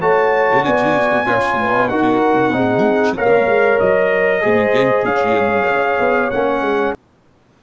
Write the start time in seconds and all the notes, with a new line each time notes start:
0.00 A3 F#4 C#5 A5
0.62 B3 D5 G#5
1.25 C#4 F4 C#5
1.59 B4
1.88 D#4 F#4 A#4 F#5
2.52 C4 D#4 G#4
3.14 A#3 A#4 C#5 F5
3.46 G#3
3.79 F#3 D#5
4.41 G#3 G#4 C5
5.03 C#4 C#5 F5
5.99 B3
6.30 A#3 C#4 F#5
6.61 G#3